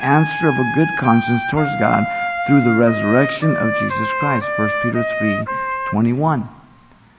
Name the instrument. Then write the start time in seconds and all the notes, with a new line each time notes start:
trumpet
0.00 G#5
1.02 G5
1.56 F5
2.86 D#5
3.40 D5
3.89 C5
4.41 D5
4.93 D#5
5.46 C5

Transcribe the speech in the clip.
answer of a good conscience towards God through the resurrection of Jesus Christ. 1 Peter 3, 21.